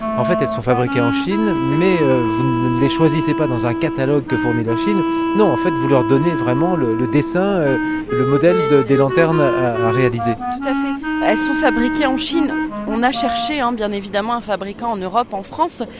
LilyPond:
\new Staff \with { instrumentName = "clarinet" } { \time 4/4 \tempo 4 = 142 a4. b8 cis'4 e'4~ | e'1~ | e'2 dis'4 e'4~ | e'1~ |
e'2 dis'4 gis'4 | a'4 gis'8 fis'8 f'4 fis'4 | ais8 b8 cis'4 dis'2~ | dis'4 cis'8 dis'8 gis8 cis'16 b16 ais4 | }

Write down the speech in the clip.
En fait, elles sont fabriquées en Chine, mais euh, vous ne les choisissez pas dans un catalogue que fournit la Chine. Non, en fait, vous leur donnez vraiment le, dessin, euh, le modèle des lanternes à, réaliser. Tout à fait. Elles sont fabriquées en Chine on a cherché hein, bien évidemment un fabricant en Europe, en France.